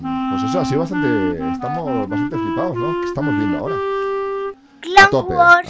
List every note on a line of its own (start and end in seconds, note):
0.00 0.89 C4
0.89 1.35 D4
1.35 1.57 C4
1.57 1.80 B3
1.82 2.05 C4
2.07 2.29 D4
2.29 2.71 E4
2.71 3.16 F4
3.16 3.62 D4
3.63 4.54 G4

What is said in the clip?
pues eso ha sido bastante. Estamos bastante flipados, ¿no? ¿Qué estamos viendo ahora? Clone a tope, Wars.